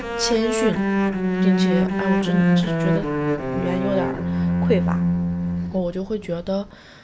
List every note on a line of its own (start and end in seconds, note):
0.00 0.35 A#3
0.35 0.73 A3
0.75 1.13 G3
1.13 1.89 F#3
1.89 2.25 G3
2.25 2.63 F3
2.65 3.02 E3
3.02 3.38 D3
3.38 4.14 C3
4.18 5.70 F2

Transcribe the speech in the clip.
谦逊，并且，哎，我真真觉得语言有点匮乏，我就会觉得